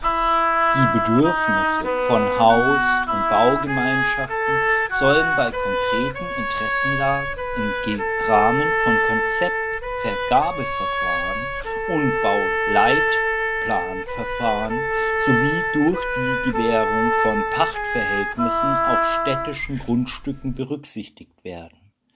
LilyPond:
\new Staff \with { instrumentName = "oboe" } { \time 4/4 \tempo 4 = 98 e'2 dis'4 b4 | fis'4 e'4 gis'4 a'4 | fis'4 b'4 cis''2 | b'4 a'2. |
b'4 cis''2 a'4~ | a'2. b'4 | a'2 b'4 a'4~ | a'4 gis'4 e'2 | }